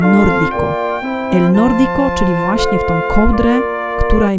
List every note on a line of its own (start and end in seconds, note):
0.00 0.26 D4
0.00 1.02 F4
0.00 0.51 A4
0.00 0.51 F5
0.27 0.53 C4
0.51 1.01 A#3
0.51 1.02 D5
0.51 1.52 G5
1.01 1.52 C4
1.01 1.53 E4
1.01 3.31 C5
1.52 2.53 F3
1.52 4.28 F4
1.52 2.55 A5
2.53 3.29 A3
2.53 3.32 F5
3.30 4.28 A#3
3.30 4.28 A#4
3.30 4.28 D5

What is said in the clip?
nordico. El nordico, czyli właśnie w tą kołdrę, która